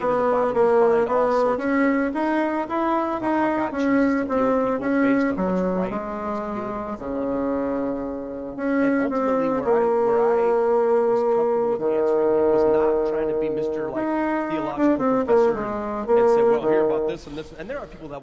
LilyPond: \new Staff \with { instrumentName = "bassoon" } { \time 4/4 \tempo 4 = 112 b4 ais4 b4 cis'4 | dis'4 e'4 dis'4 cis'4 | c'4 cis'4 fis4 gis4~ | gis4 cis2. |
cis'4 c'4 ais2~ | ais2 dis2~ | dis2 dis'4. d'8 | c'8 ais8 gis4 ais4 dis4 | }